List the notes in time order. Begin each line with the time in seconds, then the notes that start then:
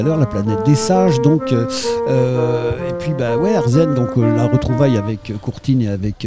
0.00 G#3
0.45 A3
0.91 A#3
1.37 C4
1.81 A#3
2.33 D#3
2.77 F3
3.26 A#3
3.71 C4
4.19 D4
4.66 D#4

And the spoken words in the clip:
à l'heure, la planète des sages. Donc, euh, euh, et puis, bah ouais, Arzen, donc euh, la retrouvaille avec euh, Courtine et avec